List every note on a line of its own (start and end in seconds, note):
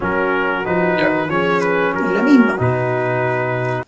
0.00 0.66 F#3
0.00 0.64 C#4
0.00 1.29 F#4
0.00 0.65 A#4
0.64 0.97 F3
0.64 1.28 D#4
0.64 1.30 B4
0.97 1.28 D#3
1.28 1.92 F3
1.28 2.57 C#4
1.28 1.94 G#4
1.28 1.60 C#5
1.60 1.92 B4
1.92 2.57 F#3
1.92 3.83 F#4
1.92 2.59 A#4
2.57 3.83 B2
2.57 3.83 D#4
2.57 3.83 B4